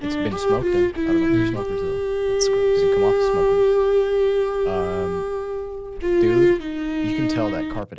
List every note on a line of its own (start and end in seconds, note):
0.00 0.31 D4
0.31 0.61 G4
0.61 0.92 F4
0.95 1.55 E4
1.55 5.99 G4
6.01 6.60 F4
6.60 7.82 D#4